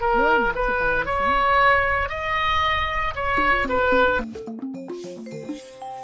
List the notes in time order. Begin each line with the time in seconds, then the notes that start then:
0.00 A#4
0.55 B4
1.05 C#5
2.09 D#5
3.15 C#5
3.68 B4